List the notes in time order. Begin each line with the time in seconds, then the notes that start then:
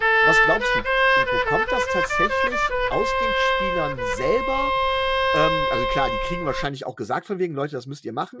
0.00 A4
0.59 B4
0.84 C5
1.26 B4
1.45 A4
1.67 B4
1.85 C5
2.09 D5
2.29 C5
2.51 D5
2.70 B4
2.90 C5
3.97 B4
4.16 C5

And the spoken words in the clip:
was glaubst du, Rico? Kommt das tatsächlich aus den Spielern selber? Ähm, also klar, die kriegen wahrscheinlich auch gesagt von wegen, Leute, das müsst ihr machen,